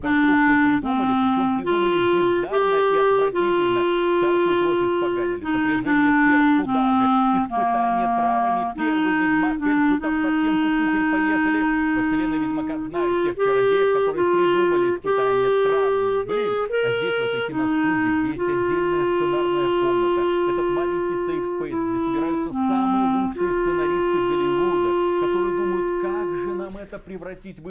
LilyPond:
\new Staff \with { instrumentName = "clarinet" } { \time 4/4 \tempo 4 = 72 d'4 c'4 f'4 g'4 | f'2~ f'8 dis'8 d'4 | c'4 ais4. dis'4 d'8 | dis'2.~ dis'8 f'8 |
g'4 f'4 g'4. gis'8 | ais'4 dis'4 f'2~ | f'2 e'4 c'4 | f'1 | }